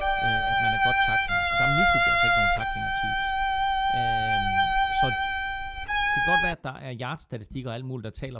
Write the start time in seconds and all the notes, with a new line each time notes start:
0.00 G5
1.28 F5
2.59 G5
5.88 G#5